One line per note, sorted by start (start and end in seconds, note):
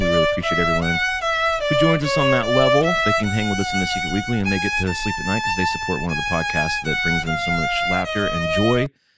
0.00 0.40 D5
0.42 0.81 E5
0.81 1.21 F#5
1.21 1.60 E5
1.60 2.00 D5
2.03 2.43 C#5
2.43 2.83 D5
2.83 3.23 E5
3.23 4.44 F#5
4.44 4.84 G#5
4.87 6.07 A5
6.09 6.84 G#5
6.84 7.24 F#5
7.26 8.04 F5
8.04 8.85 D#5